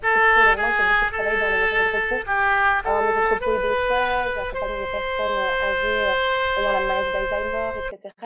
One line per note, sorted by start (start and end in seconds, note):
0.03 0.57 A4
0.57 1.11 G#4
1.11 2.24 A4
2.26 2.83 G4
2.84 3.40 A4
3.40 4.53 B4
4.53 7.91 C5